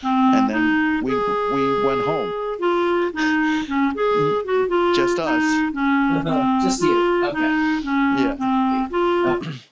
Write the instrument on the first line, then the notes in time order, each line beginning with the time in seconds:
clarinet
0.02 C4
0.50 D#4
1.06 G#4
2.59 F4
3.12 D#4
3.67 C#4
3.94 G#4
4.44 F#4
4.68 F4
5.23 D#4
5.72 C#4
6.26 C4
6.78 F4
7.31 D#4
7.82 C#4
8.37 C4
8.90 F4